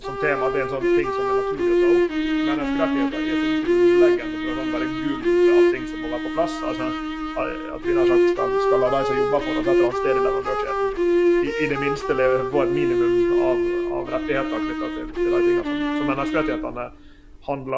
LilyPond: \new Staff \with { instrumentName = "viola" } { \time 4/4 \tempo 4 = 115 g'4. f'8 g'4 f'4 | dis'4 cis'4 dis'4 f'4 | dis'2 f'4 dis'4~ | dis'2. f'4 |
g'4 gis'4 dis'8 f'8 g'4 | gis'8 g'8 f'4 ais'8 gis'8 g'4 | f'2. dis'4~ | dis'4 f'4 d'4 dis'4 | }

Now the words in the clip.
som, tema. Det er en sånn ting som er naturlig å ta opp. Menneskerettigheter er så grunnleggende fra sånn bare gulvet av ting som må være på plass. altså At vi nær sagt skal, skal la de som jobber for oss et eller annet sted i leverandørkjeden, i, i, det minste få et minimum av, av rettigheter knytta til, til, de tingene som, som menneskerettighetene handler